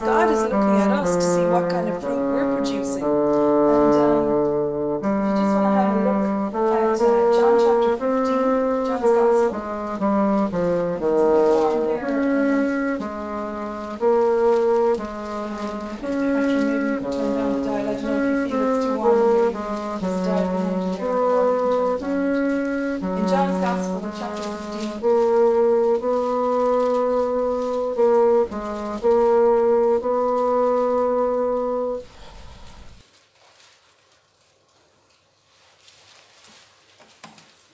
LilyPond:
\new Staff \with { instrumentName = "bassoon" } { \time 4/4 \tempo 4 = 60 a8 g8 f4 cis4 d4~ | d4 g4. a8 ais4 | c'4 ais8 gis8 g8 f8 dis4 | cis'4 gis4 ais4 gis4 |
cis'4 cis4 cis'8 c'8 ais8 gis8 | fis4 b4 cis'4 fis4 | gis4 ais4 b2 | ais8 gis8 ais4 b2 | }